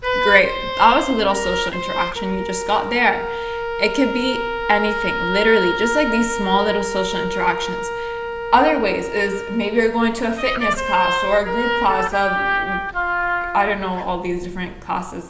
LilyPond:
\new Staff \with { instrumentName = "oboe" } { \time 4/4 \tempo 4 = 139 b'4 c''2 ais'4 | c''4 ais'2.~ | ais'1~ | ais'1~ |
ais'1~ | ais'1 | dis''8 d''8 c''4. ais'4 a'8 | g'2 f'2 | }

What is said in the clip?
Great. That was a little social interaction you just got there. It could be anything, literally, just like these small little social interactions. Other ways is maybe you're going to a fitness class or a group class of, I don't know, all these different classes.